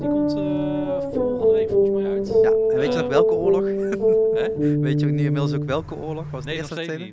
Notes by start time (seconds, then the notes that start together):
0.00 D4
0.84 C#4
1.15 B3
1.39 A3
1.70 G3
2.29 A3
2.85 B3
3.12 A3
3.43 G3
3.99 A3
4.56 D3